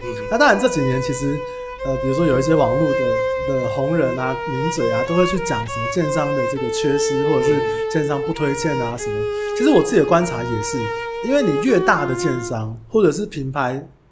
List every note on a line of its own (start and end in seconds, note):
0.00 1.78 B4
1.78 4.18 C5
4.18 4.78 A#4
4.78 5.06 C5
5.06 5.35 C#5
5.35 5.65 A#4
5.67 5.97 C#5
6.00 6.55 C5
6.55 8.34 A4
8.34 8.94 A#4
8.98 10.18 G#4
10.18 11.38 A#4
11.38 11.67 G#4
11.67 11.96 F#4
11.96 12.56 F4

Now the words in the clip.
嗯，那当然这几年其实呃，比如说有一些网络的的红人啊、名嘴啊，都会去讲什么建商的这个缺失，或者是建商不推荐啊什么，嗯。其实我自己的观察也是，因为你越大的建商，或者是品牌